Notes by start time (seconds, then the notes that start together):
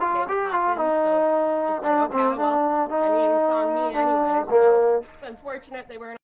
0.00 F4
0.28 G4
0.52 F4
0.77 D#4
1.83 D4
2.11 C4
2.36 D4
2.89 D#4
3.93 D4
4.49 A#3